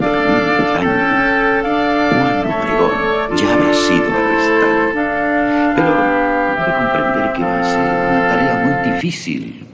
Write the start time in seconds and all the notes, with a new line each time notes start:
0.00 D4 A4 D5 F5
0.81 C#4 A4 G5
1.62 D4 D5 F5
2.42 A3 E5
2.49 C#5
2.87 D5
3.28 D4 F4 A4
4.09 A3 E4 C5
4.92 D4 F5
5.74 B3 G4
6.55 C4 E5
7.38 F3 A4 F5